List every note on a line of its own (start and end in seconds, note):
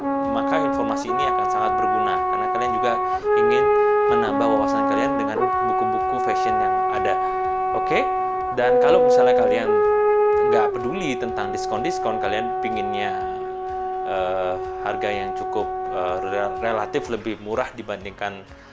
0.00 1.07 C#4
1.07 3.21 F#4
3.21 4.27 G#4
4.27 5.34 C#4
5.39 8.57 F#4
8.57 9.64 B3
9.64 10.71 G#4
10.71 17.14 F#4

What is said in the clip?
maka informasi ini akan sangat berguna. Karena kalian juga ingin menambah wawasan kalian dengan buku-buku fashion yang ada. Oke? Okay? dan kalau misalnya kalian nggak peduli tentang diskon-diskon kalian pinginnya uh, harga yang cukup uh, relatif lebih murah dibandingkan